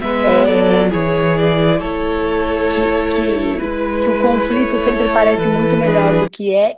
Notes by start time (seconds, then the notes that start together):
0.00 G#3 B3 B4 E5
0.44 F#3 A4 D5
0.89 E3 E4 G#4 C#5
1.38 D5
1.78 A3 A4 C#5
3.57 G#3 B4
4.49 A3 C#5
4.93 A4
5.37 E3 B4
5.83 D4 G#4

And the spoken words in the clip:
é, que, que, que o conflito sempre parece muito melhor do que é.